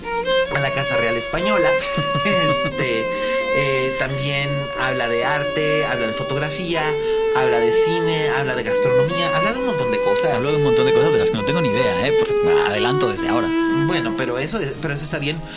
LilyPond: \new Staff \with { instrumentName = "violin" } { \time 4/4 \tempo 4 = 132 ais'8 c''8 cis''2 c''4 | cis''2 c''2~ | c''4 cis''2.~ | cis''2~ cis''8. b'16 a'4~ |
a'2. b'4 | cis''4 b'2 a'4~ | a'4 b'4. a'8 gis'4 | fis'4 e'2. | }